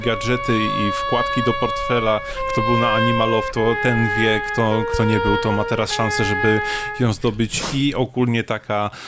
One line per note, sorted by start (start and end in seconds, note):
0.00 2.34 C#5
2.34 3.52 C5
3.55 4.70 G#4
4.70 5.87 A#4
5.88 7.06 G#4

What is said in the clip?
gadżety, i wkładki do portfela. Kto był na Animalow, to ten wie, kto, kto nie był, to ma teraz szansę, żeby ją zdobyć. I ogólnie taka